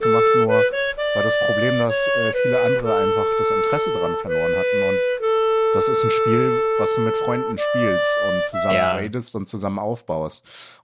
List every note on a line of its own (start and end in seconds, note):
0.00 0.48 A4
0.48 0.71 B4
0.72 0.95 C#5
0.96 1.87 D5
1.87 2.34 C#5
2.34 2.81 B4
2.83 4.25 A4
4.26 5.19 B4
5.19 7.56 A4
7.56 8.51 D5
8.51 8.95 E5